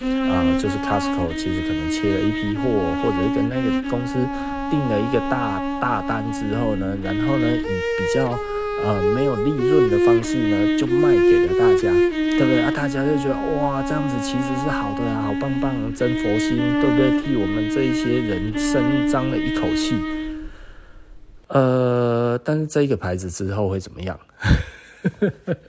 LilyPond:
\new Staff \with { instrumentName = "viola" } { \time 4/4 \tempo 4 = 94 c'4 cis'4 dis'2 | cis'4. c'8 cis'2~ | cis'2. dis'4 | ais'4 gis'2 fis'8 f'8 |
dis'4 f'4 fis'8 f'8 dis'4 | cis'1~ | cis'4 dis'4 d'4 dis'4~ | dis'4 d'4 dis'2 | }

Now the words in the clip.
啊、呃，就是 Costco 其实可能切了一批货，或者是跟那个公司 订了一个大大单之后呢，然后呢，以比较呃没有利润的方式呢，就卖给了大家。对不对啊？大家就觉得哇，这样子其实是好的啊，好棒棒，真佛心，对不对？替我们这一些人伸张了一口气。呃，但是这个牌子之后会怎么样？